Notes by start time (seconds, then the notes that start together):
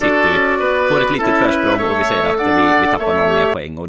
0.00 D4 F#4 A4 D5
0.30 C#4
0.59 B3 B4
1.18 C#4 E4 A4 E5
1.49 B4
1.78 A3 A4 C#5
2.36 D4 D5 F#5
2.98 A3 C#5 E5
3.27 G4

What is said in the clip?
City Får ett litet försprång och vi säger att vi, vi tappar någon mer poäng och